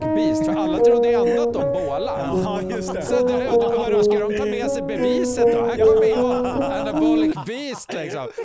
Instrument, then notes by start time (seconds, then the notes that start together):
tuba
0.00 D#4
0.77 A#3
1.56 C#4
2.30 F#3
3.08 B3
3.49 A#3
3.85 G#3
4.62 C#4
4.98 B3
5.37 A#3
5.78 A3
6.14 B3
6.55 C#4
6.92 D#4